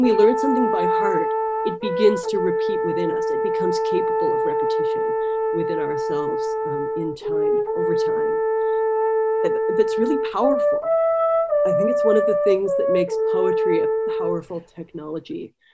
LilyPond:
\new Staff \with { instrumentName = "horn" } { \time 4/4 \tempo 4 = 133 a'1 | b'4 a'2.~ | a'1~ | a'1 |
gis'4 a'2.~ | a'2. d''4 | e''4. d''2~ d''8 | cis''4 a'2. | }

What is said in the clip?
we learn something by heart, it begins to repeat within us. It becomes capable of repetition within ourselves um, in time, over time. That's really powerful I think it's one of the things that makes poetry a powerful technology